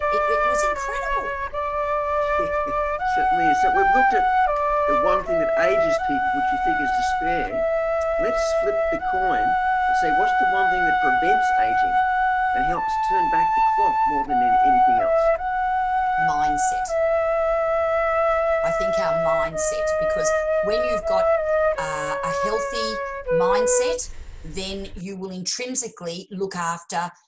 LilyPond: \new Staff \with { instrumentName = "flute" } { \time 4/4 \tempo 4 = 80 d''4 cis''4 d''2 | fis''4 g''8 fis''8 d''4 e''4 | fis''2 e''2 | fis''1~ |
fis''4 a''2 fis''4 | e''8 fis''2 e''4.~ | e''2 dis''2 | e''8 dis''8 cis''2 b'4 | }